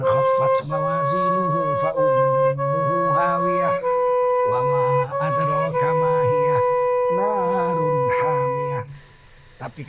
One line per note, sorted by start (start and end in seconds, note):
0.00 0.63 C5
0.68 1.93 C#5
1.93 2.55 C5
2.55 3.80 C#5
3.80 5.06 B4
5.08 5.71 C#5
5.71 8.87 B4